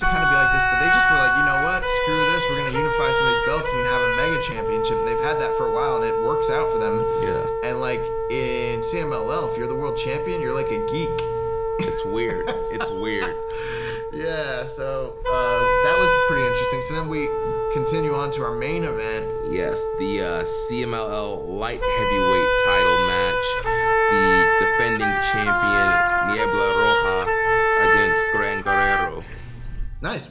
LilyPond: \new Staff \with { instrumentName = "oboe" } { \time 4/4 \tempo 4 = 66 fis'2 b'4 ais'4 | b'4 a'2.~ | a'1~ | a'1~ |
a'8. b'2 a'4~ a'16~ | a'1 | b'2 a'4. g'8 | f'4 ais'4 a'4. g'8 | }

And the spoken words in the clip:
to kind of be like this, but they just were like, you know what? Screw this. We're gonna unify some of these belts and have a mega championship. And they've had that for a while, and it works out for them. Yeah. And like in CMLL, if you're the world champion, you're like a geek. it's weird. It's weird. Yeah. So uh, that was pretty interesting. So then we continue on to our main event. Yes, the uh, CMLL light heavyweight title match. The defending champion Niebla Roja against Gran Guerrero. Nice